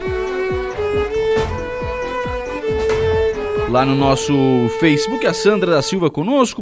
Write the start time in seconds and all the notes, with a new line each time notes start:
0.00 F#4
0.75 G#4
1.10 A4
1.49 B4
2.61 A4
3.34 G#4
3.73 A4